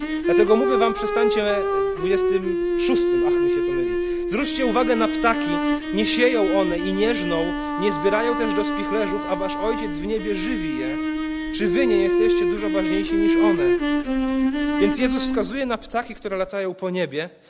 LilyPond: \new Staff \with { instrumentName = "viola" } { \time 4/4 \tempo 4 = 124 dis'8 f'8 g'4 gis'4 g'4 | fis'4 f'2.~ | f'4 dis'2 d'4 | dis'2 d'2~ |
d'1~ | d'4 dis'2. | f'2 dis'4 e'4 | f'8 d'8 c'4 d'4 c'4 | }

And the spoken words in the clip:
dlatego mówię wam, przestańcie, 26, e, ach mi się to myli. Zwróćcie uwagę na ptaki, nie sieją one i nie żną, nie zbierają też do spichlerzów, a wasz ojciec w niebie żywi je. Czy wy nie jesteście dużo ważniejsi niż one? Więc Jezus wskazuje na ptaki, które latają po niebie